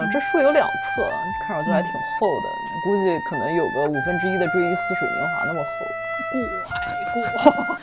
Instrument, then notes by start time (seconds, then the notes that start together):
trumpet
0.00 G5
1.10 A5
2.22 A#5
3.32 A5
3.93 G5
4.45 F5
5.55 E5
6.70 F5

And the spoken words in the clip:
嗯，这书有两册，看上去还挺厚的，估计可能有个五分之一的《追忆似水年华》那么厚。怪怪，